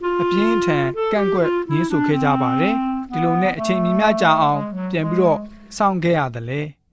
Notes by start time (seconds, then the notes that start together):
0.00 F4
0.94 A4
1.16 G4
1.40 F4
1.66 E4
1.89 D4
2.11 C4
3.08 B3
3.55 A3
4.49 G#3
4.71 F#3
4.99 G#3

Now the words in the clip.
အပြင်းထန်ကန့်ကွက်ညှင်းဆိုခဲ့ကြပါတယ်ဒီလိုနဲ့အချိန်မီမြကြာအောင်ပြန်ပြီးတော့စောင့်ခဲ့ရတယ်လေ